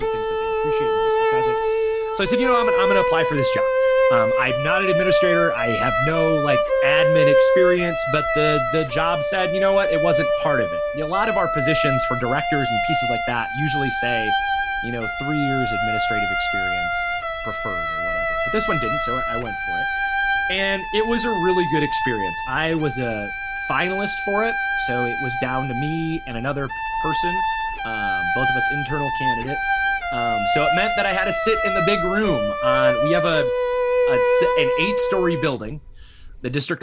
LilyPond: \new Staff \with { instrumentName = "violin" } { \time 4/4 \tempo 4 = 54 a'2 b'4 c''4 | d''4 e''8 d''8 c''4 e''4 | d''2 e''4 f''4 | g''4. f''2 e''8~ |
e''4. g''4 a''4.~ | a''8 g''2.~ g''8 | a''4 g''4 a''8 g''8 f''4 | e''4 d''4 b'2 | }